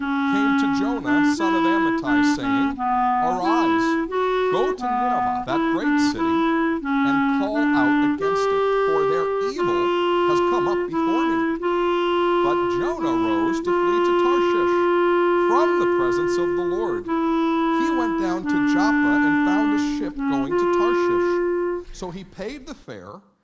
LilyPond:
\new Staff \with { instrumentName = "clarinet" } { \time 4/4 \tempo 4 = 88 cis'4. d'8 e'4 d'8 cis'8 | b4 e'4 fis'4 b4 | e'8 d'8 e'4 cis'4 d'4 | g'2 f'2 |
e'4 f'2 e'4 | f'1~ | f'4 e'2 d'4~ | d'4. cis'8 f'2 | }